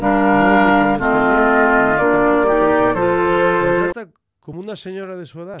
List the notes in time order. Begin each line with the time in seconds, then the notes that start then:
0.00 G3 D4 A#4 F5
0.98 A3 C4 F4 D#5
1.97 A#3 D4 D5
2.46 D#4 G4
2.94 F3 F4 A4 C5